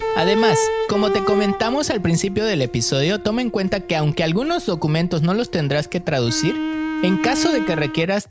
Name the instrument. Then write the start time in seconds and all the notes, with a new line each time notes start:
violin
0.00 A4
0.90 G4
1.78 F4
6.25 D#4